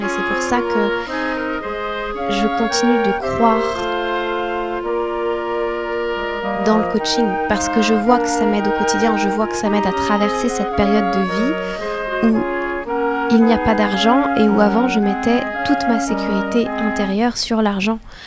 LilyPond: <<
  \new Staff \with { instrumentName = "flute" } { \time 4/4 \tempo 4 = 112 cis''2 dis''2 | f''4 g''4 e''4 f''4~ | f''4 d''2. | dis''4 g''4 f''2 |
g''4. gis''8 ais''4 gis''8 fis''8 | f''4 dis''2 cis''4 | fis''2 f''4 fis''4~ | fis''8 dis''8 f''4 dis''2 | }
  \new Staff \with { instrumentName = "oboe" } { \time 4/4 gis'4 ais'4 gis'8 ais'8 c''4 | cis''2 c''2~ | c''4 ais'2.~ | ais'2 c''4 ais'4~ |
ais'2 dis''2 | cis''2 c''4 gis'4 | ais'4 gis'2 ais'4 | gis'2 ais'4 gis'4 | }
  \new Staff \with { instrumentName = "clarinet" } { \time 4/4 f'2 dis'4 gis'4~ | gis'4 ais'4 g'4 f'4~ | f'1 | ais4 dis'2 d'4 |
dis'4. f'8 g'4 gis'4~ | gis'4 ais'4 gis'8 fis'8 f'4 | cis'4 dis'4 cis'2 | c'4 cis'2 c'4 | }
  \new Staff \with { instrumentName = "bassoon" } { \time 4/4 cis'8 c'8 ais4 c'4 gis4 | cis'4 ais4 c'8 ais8 a4~ | a4 ais2~ ais8 gis8 | g8 f8 dis4 gis4 ais4 |
dis2 dis'8 cis'8 c'4 | cis'4 fis4 gis4 cis4 | ais4 b4 cis'4 fis4 | gis4 cis'4 g4 gis4 | }
>>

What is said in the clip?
Et c'est pour ça que je continue de croire dans le coaching. Parce que je vois que ça m'aide au quotidien. Je vois que ça m'aide à traverser cette période de vie où il n'y a pas d'argent et où avant je mettais toute ma sécurité intérieure sur l'argent.